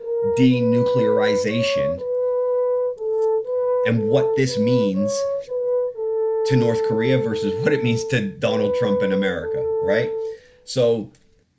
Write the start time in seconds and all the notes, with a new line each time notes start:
0.00 A#4
0.49 B4
1.47 C#5
1.97 B4
2.97 A4
3.44 B4
3.95 A4
4.47 B4
4.93 C#5
5.47 B4
5.94 A4
8.42 B4
9.40 A4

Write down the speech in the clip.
denuclearization and what this means to North Korea versus what it means to Donald Trump in America, right? So